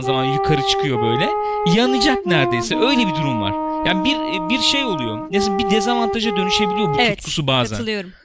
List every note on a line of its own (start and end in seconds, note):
0.00 0.88 G4
0.89 1.77 G#4
1.79 2.21 G4
2.21 2.65 F4
2.66 5.29 D#4
5.29 6.17 G4
6.20 7.05 G#4